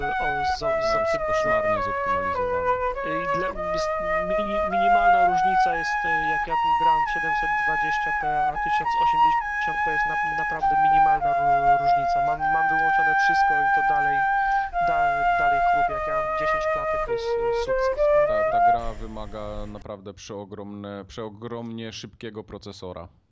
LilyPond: \new Staff \with { instrumentName = "flute" } { \time 4/4 \tempo 4 = 102 fis''4 e''4 dis''4 cis''4 | b'4 cis''4 dis''2 | f''4 fis''8. gis''4~ gis''16 ais''4 | gis''2 fis''8 gis''8 ais''4 |
gis''2 g''4 f''4~ | f''4 g''2.~ | g''4 f''2 dis''4~ | dis''4 ais'4 c''8 d''8 dis''8 f''8 | }